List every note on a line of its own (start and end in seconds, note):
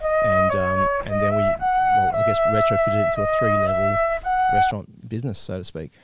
0.00 0.49 D#5
0.49 1.02 C#5
1.08 1.30 D#5
1.30 1.56 E5
1.59 2.11 F#5
2.11 3.16 E5
3.16 3.67 D#5
3.67 4.19 E5
4.23 4.71 F#5